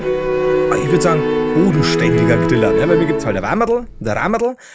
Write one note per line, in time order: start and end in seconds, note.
0.00 1.69 D#3
0.00 0.86 F#3
0.00 1.68 F#4
0.00 0.85 B4
0.86 2.51 B3
0.86 1.70 A4
1.68 2.54 E3
1.68 3.37 E4
1.68 2.53 G#4
2.51 3.41 C#3
2.51 3.35 A3
2.51 3.38 A4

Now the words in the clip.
ich würde sagen, bodenständiger Griller. Ne? Bei mir gibt's halt der Wammerl, der Rammerl